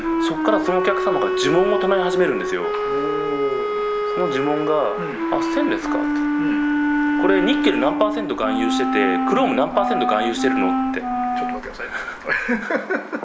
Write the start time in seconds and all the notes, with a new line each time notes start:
0.00 E4
0.32 D#4
0.63 F#4
2.58 G#4
5.16 E4
5.81 D4
8.40 C4
9.68 B3
10.33 C4
10.97 B3